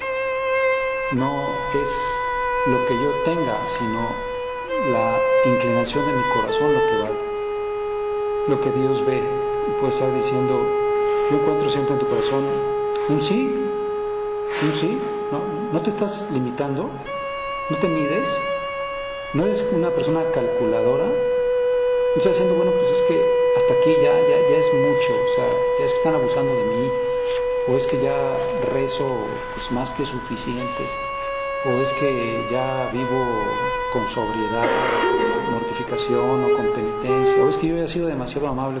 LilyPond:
\new Staff \with { instrumentName = "violin" } { \time 4/4 \tempo 4 = 51 c''4 b'2. | c''4 b'8 a'8 gis'2~ | gis'1~ | gis'2~ gis'8 cis''4.~ |
cis''8 b'2.~ b'8~ | b'1~ | b'2 cis''2 | b'4 ais'4. gis'4 g'8 | }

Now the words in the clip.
No es lo que yo tenga, sino la inclinación de mi corazón lo que vale, lo que Dios ve. Puede estar diciendo, yo encuentro siempre en tu corazón un sí, un sí, no, no te estás limitando, no te mides, no eres una persona calculadora, no estás diciendo, bueno, pues es que hasta aquí ya, ya, ya es mucho, o sea, ya es que están abusando de mí, o es que ya rezo pues más que suficiente, o es que ya vivo con sobriedad, mortificación o con penitencia, o es que yo he sido demasiado amable